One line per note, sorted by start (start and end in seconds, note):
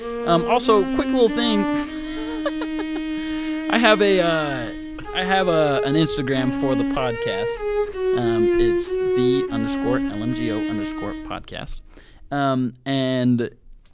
0.00 0.63 A#3
0.63 1.26 C4
1.27 1.87 D4
1.87 5.02 D#4
5.04 6.30 G#4
6.34 6.97 C#4
6.97 7.56 A#4
7.56 7.88 G#4
7.93 8.21 F#4
8.21 8.84 F4
8.86 9.48 F#4
9.48 10.11 C#4
10.11 11.37 D#4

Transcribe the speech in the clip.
Um, also, quick little thing. I have a uh, I have a an Instagram for the podcast. Um, it's the underscore LMGO underscore podcast. Um, and